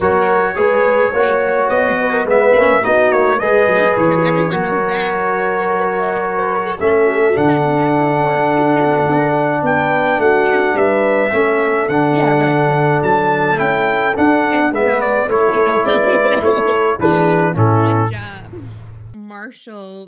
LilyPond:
<<
  \new Staff \with { instrumentName = "trumpet" } { \time 4/4 \tempo 4 = 106 cis''2. dis''4 | e''4 dis''8 cis''8 dis''4 cis''4~ | cis''1 | e''4 fis''2.~ |
fis''4 g''4 fis''4 e''4~ | e''4 fis''2 a''4 | g''4 fis''4 e''8 d''8 cis''4 | d''4 cis''4 b'4 a'4 | }
  \new Staff \with { instrumentName = "horn" } { \time 4/4 ais'4 b'4 cis''4. b'16 ais'16 | b'4 fis'4 b'2 | ais'1 | a'1~ |
a'4 b'4 fis'4 b'4 | a'1~ | a'2 b'4 a'4 | b'4 a'4 gis'4 e'4 | }
  \new Staff \with { instrumentName = "trombone" } { \time 4/4 fis'4 gis'4 fis'2 | b8 cis'8 dis'4 gis'2 | fis'1 | cis'4 d'2.~ |
d'1 | cis'4 d'2. | e'4 d'4 b4 e'4~ | e'2 d'4 cis'4 | }
  \new Staff \with { instrumentName = "tuba" } { \time 4/4 fis4 gis4 ais4 b4 | gis8 ais8 b8 ais8 gis8 fis8 e4 | fis1 | a4 d2. |
d'4 b4 a4 g4 | a4 d2 fis4 | cis'4 d'4 gis4 a4 | gis4 a4 e4 a,4 | }
>>